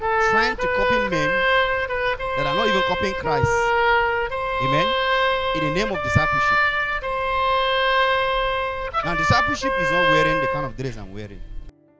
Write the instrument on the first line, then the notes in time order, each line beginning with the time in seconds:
oboe
0.00 A4
0.57 B4
1.10 C5
1.88 B4
2.18 C5
3.24 A#4
4.30 C5
5.93 D5
7.01 C5
8.93 E5
9.02 D5
9.61 C5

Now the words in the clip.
trying to copy men that are not even copying Christ. Amen. In the name of discipleship. Now, discipleship is not wearing the kind of dress I'm wearing.